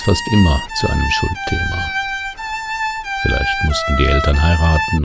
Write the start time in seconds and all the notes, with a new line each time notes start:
0.00 A#5
0.68 A5
1.34 G5
2.37 A5
3.03 G5
3.69 E5
4.33 A5